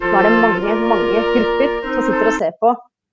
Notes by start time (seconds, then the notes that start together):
0.00 F3 F4 A4 C5
0.61 A#3 A#4 D5
1.82 C4 D#4 C5
2.11 A4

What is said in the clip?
Nå er det mange, mange grupper som sitter og ser på